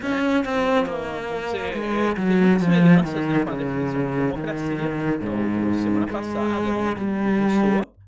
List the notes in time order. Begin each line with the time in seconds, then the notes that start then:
0.02 C#4
0.44 C4
0.85 A#3
1.73 G#3
2.17 F#3
2.60 F3
3.03 D#3
3.48 C#3
4.35 D#3
5.20 G#2
6.09 G#3
6.96 G3